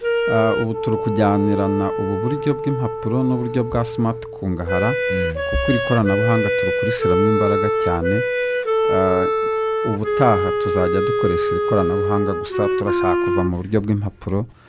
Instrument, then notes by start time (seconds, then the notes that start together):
clarinet
0.00 A#4
0.66 A4
4.66 B4
5.34 C#5
6.03 B4
6.99 A4
8.00 B4
8.65 A4
10.02 G#4
12.49 F#4
12.83 F4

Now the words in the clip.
Ah, ubu turi kujyanirana ubu buryo bw'impapuro n'uburyo bwa simati kungahara kuko iri koranabuhanga turi kurishyiramo imbaraga cyane. Ah, ubutaha tuzajya dukoresha iri koranabuhanga gusa turashaka kuva mu buryo bw'impapuro